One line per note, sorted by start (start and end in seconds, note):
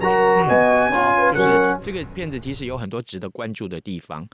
0.00 0.44 F#3
0.00 0.92 F#4
0.00 0.46 A#4
0.00 0.44 A#5
0.46 0.89 B3
0.46 0.91 D#5
0.46 1.33 G#5
0.89 1.33 C#4
0.89 1.36 F4
0.89 1.14 C#5
1.17 1.34 B4
1.33 1.80 F#3
1.33 1.80 C#4
1.33 1.79 A#4
1.33 1.78 F#5